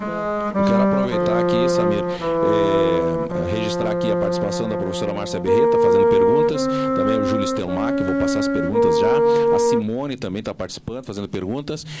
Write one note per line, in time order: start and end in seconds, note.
0.00 0.53 G#3
0.53 1.08 G3
1.09 2.18 F3
2.18 3.27 E3
3.28 5.44 F3
5.44 6.51 A#3
6.51 7.60 C4
7.66 8.72 C#4
8.72 9.81 A#3